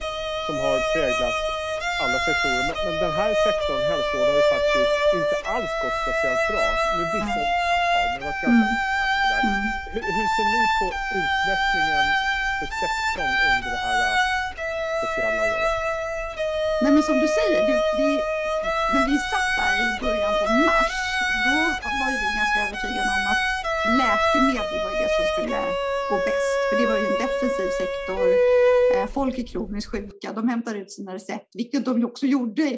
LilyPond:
\new Staff \with { instrumentName = "violin" } { \time 4/4 \tempo 4 = 66 dis''2 f''4 dis''4 | d''2 e''2 | f''4 g''2 a''4 | g''2 a''8 g''8 fis''4 |
e''2 dis''2~ | dis''8 e''8 fis''4 dis''8 e''8 fis''4 | gis''4 fis''4 e''4 dis''4 | cis''2. b'4 | }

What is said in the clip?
som har präglat alla sektorer. Men, den här sektorn, hälsovård, har ju faktiskt inte alls gått speciellt bra. Med vissa undantag, men det har varit ganska mm sådär. Mm. Hur, hur, ser ni på utvecklingen för sektorn under det här äh, speciella året? Nej, men som du säger, det, det, när vi satt där i början på mars, då var ju vi ganska övertygade om att läkemedel var det som skulle gå bäst, för det var ju en defensiv sektor. Eh, folk är kroniskt sjuka, de hämtar ut sina recept, vilket de också gjorde i